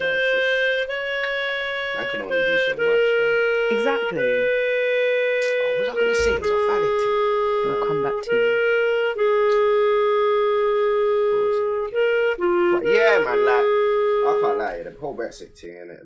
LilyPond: \new Staff \with { instrumentName = "clarinet" } { \time 4/4 \tempo 4 = 131 c''2 cis''2~ | cis''4 c''4 ais'2~ | ais'4 b'2.~ | b'4 ais'4 gis'2~ |
gis'2 ais'2 | gis'1~ | gis'2 ais'4 f'4 | ais'4 gis'2. | }